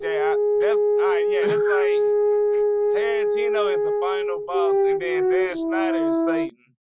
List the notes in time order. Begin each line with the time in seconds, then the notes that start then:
0.00 G#4
4.50 G4
4.99 F#4
5.49 E4